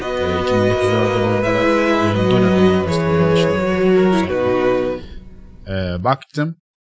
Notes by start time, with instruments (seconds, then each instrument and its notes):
0.00 cello B3, viola F#4, violin B4 D#5
0.72 cello A#3
1.42 cello G#3, viola E4, violin E5
2.14 cello F#3, viola F#4, violin D#5
2.85 cello E3, viola G#4, violin C#5
3.54 cello F#3, viola F#4
3.94 violin A#4
4.11 viola E4
4.26 cello B2, viola D#4, violin F#4 B4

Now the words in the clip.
Ee, 2019'da oynadığım oyunlara yayında oynadığım oyun arasında yayın dışında bu olsa yapmam. Ee, baktım